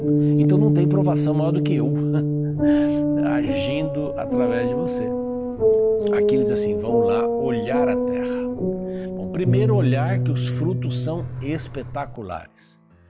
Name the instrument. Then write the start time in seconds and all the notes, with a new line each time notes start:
tuba
0.00 D3
2.58 D4
3.46 C#4
4.30 B3
5.59 A3
5.99 G#3
6.88 A#3
7.71 B3
8.59 F#3
9.44 B2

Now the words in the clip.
Então não tem provação maior do que eu agindo através de você. Aqui ele diz assim: vão lá olhar a terra. Bom, primeiro olhar que os frutos são espetaculares.